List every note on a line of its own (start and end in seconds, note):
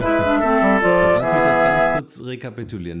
0.00 0.42 G#3
0.00 0.22 E4
0.00 0.39 B4
0.00 0.81 E5
0.24 0.42 D4
0.39 0.61 A3
0.39 0.80 C4
0.39 1.20 A4
0.61 0.81 G3
0.80 1.20 F3
0.80 1.21 F4
0.80 1.19 D5
1.19 1.99 E3
1.19 1.99 B3
1.19 1.99 G#4
1.19 1.99 E5